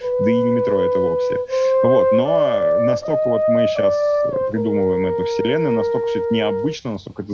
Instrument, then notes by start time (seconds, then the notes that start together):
horn
0.00 B4
1.49 C5
2.24 D5
3.02 D#5
3.76 D5
4.32 C5
4.54 A#4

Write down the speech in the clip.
Да и не метро это вовсе. Вот, но настолько вот мы сейчас придумываем эту вселенную, настолько все это необычно, настолько это